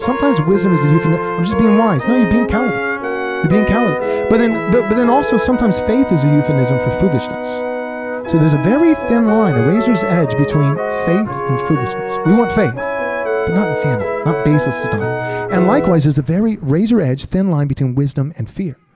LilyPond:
<<
  \new Staff \with { instrumentName = "trumpet" } { \time 4/4 \tempo 4 = 120 cis''4 c''2 cis''4 | dis''4 f''4 fis''4 dis''4 | e''2 gis''4 fis''4~ | fis''1~ |
fis''8 gis''2 fis''4 e''8~ | e''8 dis''8 cis''8 dis''4 cis''4.~ | cis''8 fis''4 gis''4 fis''4. | e''8 fis''8 gis''4 fis''4 e''4 | }
  \new Staff \with { instrumentName = "horn" } { \time 4/4 ais'4 a'2 ais'4 | gis'2 fis'2 | e'8 fis'8 gis'8. a'16 b'2~ | b'1~ |
b'4. cis''2~ cis''8~ | cis''4. c''4 gis'4 ais'8~ | ais'4. cis''4. b'4~ | b'8 cis''8 b'8 a'4 gis'4. | }
  \new Staff \with { instrumentName = "trombone" } { \time 4/4 f'1 | dis'4 cis'2 b4~ | b4 e'2 dis'4~ | dis'1~ |
dis'8 e'2 fis'8 gis'8 a'8~ | a'8 dis'8 e'8 fis'4 f'4 fis'8~ | fis'4. e'4. dis'4 | e'2 dis'4 b4 | }
  \new Staff \with { instrumentName = "tuba" } { \time 4/4 ais4 f2 ais4 | c'4 cis'4 ais4 b4 | gis4 e8 fis8 gis8 a8 b4~ | b1~ |
b8 e'8 dis'8 cis'8 b8 a8 gis8 fis8~ | fis8 gis2 cis4 fis8~ | fis4. cis'8 b8 a4. | gis8 a8 b4 b,4 e4 | }
>>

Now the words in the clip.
Sometimes wisdom is a euphemism. I'm just being wise. No, you're being cowardly. You're being cowardly. But then, but, but then also sometimes faith is a euphemism for foolishness. So there's a very thin line, a razor's edge between faith and foolishness. We want faith, but not insanity, not baseless denial. And likewise, there's a very razor edge, thin line between wisdom and fear.